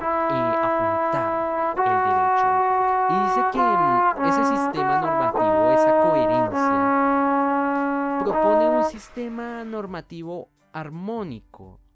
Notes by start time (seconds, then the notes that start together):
0.00 E4
1.76 F#4
3.56 F4
4.16 C#4
4.76 F#4
5.03 E4
5.37 D#4
6.51 C#4
8.33 D#4